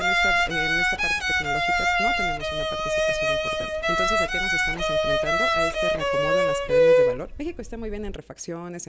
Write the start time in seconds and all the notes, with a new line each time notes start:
0.00 F5
0.50 F#5
0.98 G#5
1.20 F#5
1.44 F5
2.40 D#5
3.82 E5
4.28 F#5
4.78 D#5
5.25 E5
5.73 D#5
5.99 C#5
6.68 B4